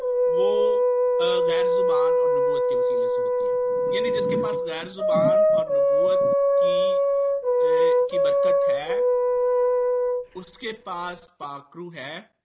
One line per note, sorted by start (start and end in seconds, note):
0.00 4.94 B4
4.98 5.67 D#5
5.67 7.42 C#5
7.42 8.10 B4
8.10 8.80 C#5
8.85 10.26 B4